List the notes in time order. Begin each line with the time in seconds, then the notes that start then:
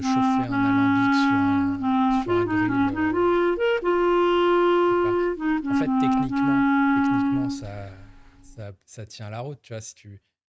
0.00 C4
0.48 C#4
1.78 C4
2.25 F4
2.45 D#4
2.67 C#4
2.92 D#4
3.12 F4
3.57 A#4
3.82 F4
5.36 D#4
5.62 C#4
5.83 C4
6.26 C#4